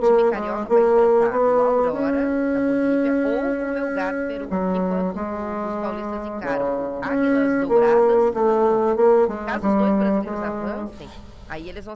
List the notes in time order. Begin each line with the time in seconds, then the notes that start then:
0.00 A#3
0.33 G#3
0.68 A#3
1.30 B3
1.91 C#4
4.50 F#3
5.15 G#3
6.42 C#3
7.03 C#4
7.68 A#3
8.33 A3
8.96 A#3
9.27 G#3
9.61 G3
10.24 G#3